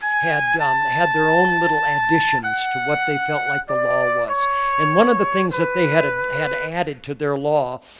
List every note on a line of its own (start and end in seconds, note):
0.00 0.60 G#5
0.60 2.43 A5
2.43 3.65 F#5
3.67 4.28 D5
4.28 5.50 C#5
5.50 6.73 B4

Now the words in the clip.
had um, had their own little additions to what they felt like the law was. And one of the things that they had had added to their law